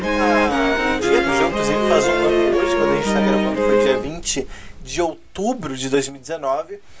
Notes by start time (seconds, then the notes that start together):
0.00 G#3 D#4 C5 G#5
0.49 A#3 C#4 A#4 F#5
0.76 C4 D#4
0.99 C#4 F4 G#4 F5
1.26 G4 A#4
1.49 G#3 G#4 C5 D#5
1.77 F#4
2.01 A3 F4 F5
2.28 D#5
2.52 A#3 A#4 C#5
2.76 G#3
3.00 G3 D#4 D#5
3.51 G#3 G#4 C5